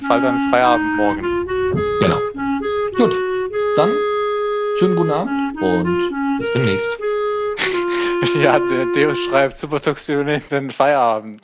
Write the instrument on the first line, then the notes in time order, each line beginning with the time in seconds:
clarinet
0.00 C#4
0.61 D#4
1.20 F4
1.45 F#4
1.74 G#4
2.34 C#4
2.61 G#4
2.92 F#4
3.50 G#4
5.22 C#4
5.54 D#4
5.83 F4
6.10 C#4
6.39 A#4
6.98 G#4
7.61 F#4
7.72 F4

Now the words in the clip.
Falltrans Feierabend morgen. Genau. Gut. Dann schönen guten Abend und bis demnächst. ja, der Deo schreibt Supertoxin in den Feierabend.